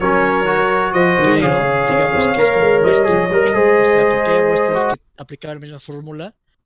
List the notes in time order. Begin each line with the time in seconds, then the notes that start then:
0.00 F#3 C#4 A#4 C#5
0.45 F#4
0.93 F3 C5 D#5
1.18 D#3
1.40 C#3 G#4 C#5 F5
1.89 C#4
2.15 C4
2.37 A#3 A#4
2.60 G#3
2.83 G3 D#5
3.04 F3 G#4
3.29 G3 A#4
3.53 G#3 G#4 C5
4.74 F#4